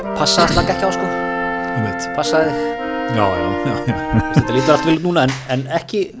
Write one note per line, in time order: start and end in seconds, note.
0.00 0.55 G3
0.00 0.56 G4
0.00 0.58 A#4
0.00 0.57 E5
0.56 2.21 F3
0.56 2.20 C4
0.56 2.20 A4
0.56 3.86 F5
2.20 2.76 A#3
2.20 2.76 D4
2.20 4.38 A#4
2.76 3.31 C4
2.76 3.31 D#4
3.31 3.87 D4
3.31 3.86 F4
3.86 4.41 D#4
3.86 4.95 D#4
3.86 4.40 G5
4.40 4.95 C4
4.40 4.95 C5
4.40 4.95 A5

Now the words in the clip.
passa að slaka ekki á sko. Passaði þig, Já, já, já, já, veist, þetta lítur allt vel núna en, en ekki,